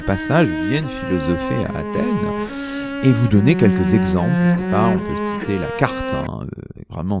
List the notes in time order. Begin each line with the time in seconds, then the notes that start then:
0.00 D#4
0.82 C4
1.66 G#3
2.48 C#4
3.33 F#3
4.19 F3
4.58 F#3
4.98 G#3
5.44 A#3
5.83 C4